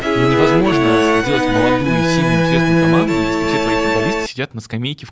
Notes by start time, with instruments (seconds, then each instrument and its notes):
0.00 cello C#4, viola E4, violin G#4 E5
0.30 cello B3
0.64 cello A3, violin C#5 F#5
1.22 cello B3, viola D#4, violin B4
1.83 cello E3, viola E4, violin G#5
3.07 cello A3, violin C#5 A5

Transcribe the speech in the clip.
ну невозможно сделать молодую, сильную, интересную команду, если все твои футболисты сидят на скамейке в